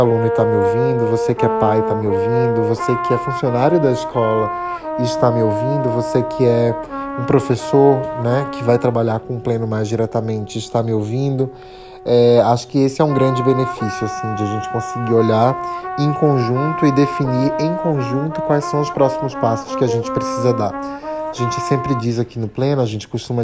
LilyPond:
\new Staff \with { instrumentName = "trombone" } { \time 4/4 \tempo 4 = 87 ais2 a4 ais4 | f'4 dis'4 f'4 dis'4~ | dis'2 cis'4 dis'4 | cis'4 fis'2.~ |
fis'2. f'4 | fis'2 f'4 fis'4 | f'4 dis'4 cis'8 dis'8 f'8 dis'8 | cis'8 c'16 ais16 c'4 cis'8 dis'8 f'4 | }